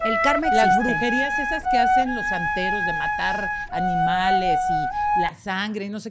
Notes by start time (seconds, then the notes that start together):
0.00 E5
0.42 F#5
0.79 G#5
1.63 F#5
2.04 G#5
3.69 F#5
4.90 G#5